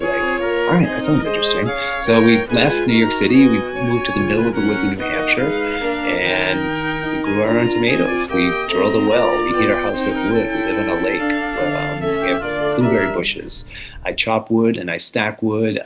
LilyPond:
<<
  \new Staff \with { instrumentName = "violin" } { \time 4/4 \tempo 4 = 145 cis''2 dis''2 | f''4 g''4 gis''4 ais''4 | gis''2. fis''4 | dis''4 f''2 g''4~ |
g''4. gis''8 ais''4 gis''4 | g''4 ais''2 g''4~ | g''2. f''4~ | f''4 e''4 d''4 e''4 | }
  \new Staff \with { instrumentName = "oboe" } { \time 4/4 gis'4 ais'4 gis'8 ais'8 c''4 | cis''2 b'4 ais'4 | dis''4 cis''4. b'8 ais'4 | fis'4 b'4 ais'2~ |
ais'2. dis''8 d''8 | dis''2 d''2 | c''8 ais'8 a'2.~ | a'4. g'8 f'4 ais'4 | }
  \new Staff \with { instrumentName = "viola" } { \time 4/4 f'2 dis'4 gis'4~ | gis'4 ais'4 dis'8 f'8 fis'4~ | fis'2 f'4 cis'4 | dis'2 d'4 dis'4~ |
dis'2 f'4 dis'8 f'8 | g'4 c'4 f'2 | dis'4 e'2 d'4~ | d'4 cis'4 d'2 | }
  \new Staff \with { instrumentName = "tuba" } { \time 4/4 cis'8 c'8 ais4 c'4 gis4 | cis'4 ais4 gis4 dis'4 | b4 cis'4 cis4 fis4 | b8 ais8 gis4 ais4 dis4~ |
dis4 dis'4 d'4 c'4 | ais4 a4 ais4 b4 | c'4 cis'2 d'4 | d4 a4 ais8 a8 g4 | }
>>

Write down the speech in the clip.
We're like, all right, that sounds interesting. So we left New York City. We moved to the middle of the woods in New Hampshire, and we grew our own tomatoes. We drilled a well. We heat our house with wood. We live on a lake. Um, we have blueberry bushes. I chop wood and I stack wood.